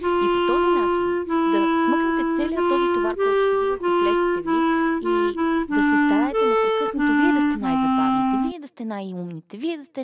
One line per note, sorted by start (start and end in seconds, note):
0.00 1.25 F4
1.25 2.52 E4
2.53 3.15 F4
3.15 3.78 G4
3.80 4.42 F4
4.42 5.01 E4
5.01 5.33 F4
5.33 5.65 E4
5.68 6.30 D4
6.30 6.94 A4
6.95 7.58 D4
7.59 8.52 C4